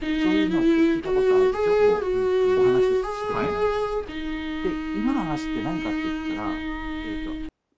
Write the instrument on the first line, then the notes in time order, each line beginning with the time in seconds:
viola
0.01 D#4
0.49 E4
1.04 F#4
1.53 G#4
2.01 F#4
3.03 G#4
4.08 D#4